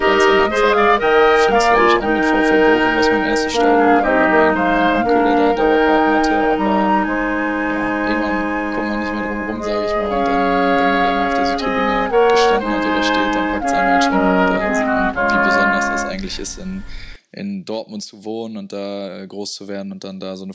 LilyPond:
<<
  \new Staff \with { instrumentName = "flute" } { \time 4/4 \tempo 4 = 119 dis''4. f''8 g''4 f''8 gis''8 | g''2. f''4 | dis''4 f''2 g''4~ | g''4 ais''4 gis''2~ |
gis''2. dis''4 | f''2. gis''4 | fis''4 gis''2 f''4 | dis''2 cis''2 | }
  \new Staff \with { instrumentName = "oboe" } { \time 4/4 ais'4 c''8 d''8 dis''4 d''4 | ais'2.~ ais'8 gis'8 | g'4 c''4 ais'2~ | ais'2 c''2~ |
c''1 | cis''2. dis''4 | cis''4 c''2 gis'4 | ais'4 gis'8 fis'8 f'2 | }
  \new Staff \with { instrumentName = "clarinet" } { \time 4/4 g'4 gis'4 ais'4. f'8 | dis'2. d'4 | dis'2 d'4 dis'4~ | dis'1~ |
dis'2. gis'4~ | gis'1 | ais'4 dis'2 cis'4~ | cis'4 c'4 gis2 | }
  \new Staff \with { instrumentName = "bassoon" } { \time 4/4 dis'4 gis4 dis4 ais4 | dis2. ais4 | c'8 ais8 gis4 ais4 dis4~ | dis4 g4 gis2~ |
gis1 | cis'2. c'4 | ais4 gis2 cis'4 | fis4 gis4 cis2 | }
>>